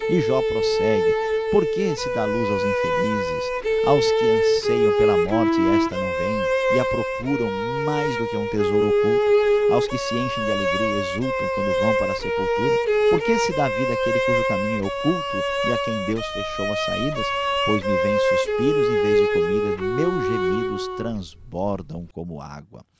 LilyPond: \new Staff \with { instrumentName = "violin" } { \time 4/4 \tempo 4 = 91 a'2. b'4~ | b'4. a'4. gis'4 | e'4 c''2 ais'4~ | ais'4 gis'2 cis''4~ |
cis''4 c''4. ais'4 gis'8 | ais'8 c''2 cis''4.~ | cis''8 dis''4. cis''4 c''4 | gis'2 fis'2 | }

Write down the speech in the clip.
E Jó prossegue: Por que se dá luz aos infelizes, aos que anseiam pela morte e esta não vem? E a procuram mais do que um tesouro oculto, aos que se enchem de alegria e exultam quando vão para a sepultura? Por que se dá vida àquele cujo caminho é oculto e a quem Deus fechou as saídas? Pois me vêm suspiros em vez de comidas, meus gemidos transbordam como água.